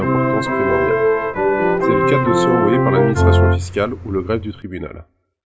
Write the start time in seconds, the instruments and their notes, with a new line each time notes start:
0.00 tuba C3, trombone C4, horn E4, trumpet C5
0.44 tuba C4, trombone E4, horn G4
0.68 tuba B3
0.85 tuba A3, horn A4
1.34 tuba G3, trombone D4, horn G4, trumpet B4
1.58 tuba F3
1.80 tuba E3, trombone C4, trumpet C5
2.02 tuba C3
2.21 horn F4, trumpet A4
2.28 tuba F3
2.70 tuba C3, trumpet G4
2.91 trombone A#3, horn E4
3.13 tuba F2, trombone A3, horn C4, trumpet F4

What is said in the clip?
importance primordiale. C'est le cas de ceux envoyés par l'administration fiscale ou le greffe du tribunal.